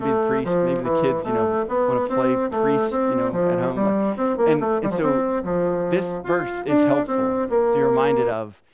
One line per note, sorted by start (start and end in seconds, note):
0.00 0.42 A3
0.44 0.82 F3
0.82 1.23 E3
1.23 1.65 A3
1.68 2.08 B3
2.08 2.50 C4
2.50 2.90 A3
2.90 3.31 C4
3.32 3.73 F3
3.75 4.16 G3
4.16 4.37 C4
4.37 4.58 A#3
4.59 4.80 A3
4.83 4.90 G3
4.90 5.00 F3
5.01 5.43 C4
5.43 6.23 F3
6.23 6.64 F4
6.67 7.06 D4
7.06 7.48 C4
7.49 8.33 A#3